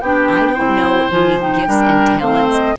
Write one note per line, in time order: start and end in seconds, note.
0.00 0.56 B3
0.00 0.56 D4
0.00 0.54 G4
0.00 1.10 G5
0.54 1.10 C4
0.54 1.11 E4
0.54 1.64 C5
1.10 1.65 F3
1.10 1.39 F4
1.10 1.39 G#5
1.40 1.66 D#4
1.40 2.19 G5
1.66 2.21 G3
1.66 2.21 D4
1.66 2.20 A#4
2.19 2.76 A3
2.19 2.76 C4
2.19 2.75 C5
2.19 2.47 F5
2.51 2.76 D#5